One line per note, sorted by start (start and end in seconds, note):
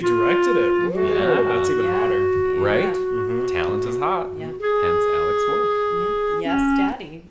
0.00 0.92 F4
0.92 4.60 F#4
4.60 6.44 G#4
6.44 6.91 C#4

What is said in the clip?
directed it. Whoa, Yeah. that's even Yeah. hotter. Yeah. Right? Mm-hmm. Talent is hot. Yeah. Hence Alex Wolff. Yeah. Yes, Daddy.